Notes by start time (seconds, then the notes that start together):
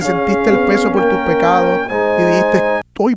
0.00 C#4 G#4 F5
0.50 B3
0.91 A#3 A#4 G5
1.88 G#3 D#4 C5 G#5